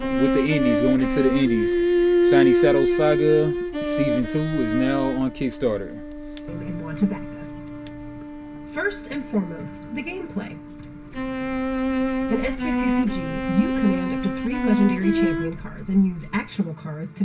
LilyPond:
\new Staff \with { instrumentName = "viola" } { \time 4/4 \tempo 4 = 124 c'4 d'4 c'4 f'4~ | f'2.~ f'8. d'16~ | d'8. dis'2 d'4~ d'16~ | d'1~ |
d'1~ | d'2. c'4~ | c'2 b4 c'4~ | c'2 b4 e'4 | }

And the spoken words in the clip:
with the Indies going into the Indies. Shining Shadows Saga season two is now on Kickstarter. And want to back us. First and foremost, the gameplay. In S3CCG, you command up to three legendary champion cards and use actionable cards to